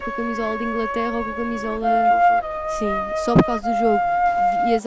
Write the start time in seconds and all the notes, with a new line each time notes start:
0.00 C#5
1.81 F5
2.41 D#5
3.62 F5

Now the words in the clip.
com a camisola de Inglaterra ou com a camisola. Sim, só por causa do jogo. Ias